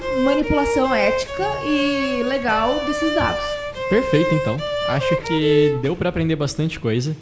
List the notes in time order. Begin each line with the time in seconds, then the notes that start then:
0.00 C5
0.42 A#4
0.83 C5
1.26 C#5
2.48 D5
3.74 C5
4.58 D5
4.99 C5
5.23 A#4
5.41 A4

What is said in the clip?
manipulação ética e legal desses dados. Perfeito, então. Acho que deu pra aprender bastante coisa.